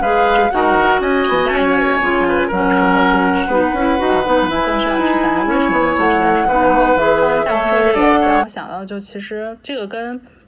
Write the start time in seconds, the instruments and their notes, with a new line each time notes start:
0.00 bassoon G#3, clarinet G#4, oboe B4, flute F5
0.50 bassoon D#4, clarinet F#4, oboe A#4, flute F#5
1.00 bassoon C#4, oboe D#5, flute G#5
1.28 bassoon B3
1.49 bassoon C#4, oboe C#5
2.01 bassoon C#3, clarinet F4
2.28 oboe B4
2.47 bassoon F#3, clarinet C#4, oboe A#4, flute F#5
3.46 bassoon B3, clarinet D#4, oboe B4
3.73 bassoon C#4, clarinet E4
3.98 bassoon D#4, clarinet F#4
4.24 bassoon B3, clarinet D#4
4.49 bassoon E4, clarinet E4, flute G#5
4.98 bassoon D#4
5.46 bassoon C#4, oboe C#5
5.71 bassoon B3
5.97 bassoon A3, flute F#5
6.47 bassoon B3, clarinet D#4, oboe B4
6.95 bassoon E3, clarinet G#4, flute E5
7.45 bassoon A3, clarinet A4, oboe C#5
7.94 bassoon D4, oboe D5, flute F#5
8.21 oboe C#5